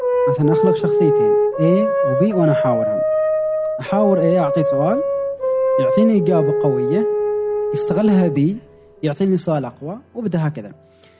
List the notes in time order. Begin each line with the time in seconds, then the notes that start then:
0.00 B4
0.40 A4
0.79 G#4
1.52 C#5
2.30 D#5
3.85 C#5
5.39 C5
6.14 G#4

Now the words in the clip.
مثلا أخلق شخصيتين A و B وأنا أحاورهم. أحاور A أعطيه سؤال يعطيني إجابة قوية يستغلها B يعطيني سؤال أقوى وبدأ هكذا.